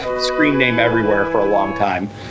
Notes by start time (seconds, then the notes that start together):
0.00 B3 F#4 B4 D#5
0.51 G#5
0.67 E3 E4
1.52 C#5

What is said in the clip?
screen name everywhere for a long time.